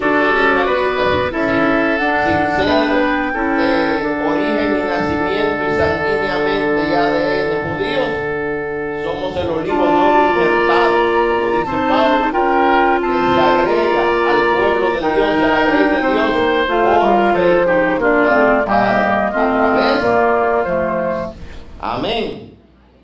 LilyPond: <<
  \new Staff \with { instrumentName = "flute" } { \time 4/4 \tempo 4 = 90 d''2 e''4 fis''4 | g''2 fis''2~ | fis''1~ | fis''2~ fis''8 a''4 ais''8~ |
ais''4. a''4 g''4 a''8~ | a''8 ais''2 g''4.~ | g''4 f''4 c''4 d''4 | dis''2 d''4 c''4 | }
  \new Staff \with { instrumentName = "oboe" } { \time 4/4 a'4 b'4 a'2 | b'4 a'2.~ | a'1~ | a'2~ a'8 d''4.~ |
d''4. c''4 ais'4 c''8~ | c''8 d''2 ais'4. | c''4. ais'8 a'8 g'8 f'4 | g'4 f'2. | }
  \new Staff \with { instrumentName = "clarinet" } { \time 4/4 fis'2 e'4 d'4~ | d'4 e'4 d'2~ | d'1~ | d'2~ d'8 f'4.~ |
f'4. dis'8 d'16 dis'16 f'4.~ | f'2~ f'8 dis'4.~ | dis'4 f'4. dis'8 d'8 c'8 | ais4 c'4 ais4 a4 | }
  \new Staff \with { instrumentName = "bassoon" } { \time 4/4 d'8 cis'8 b4 cis'4 d'4 | b4 cis'4 d'2 | d1~ | d2~ d8 d'4 ais8~ |
ais4. c'4 cis'4 c'8~ | c'8 ais2 dis8 dis'8 d'8 | c'8 ais8 a8 g8 f4 ais8 a8 | g4 a4 ais4 f4 | }
>>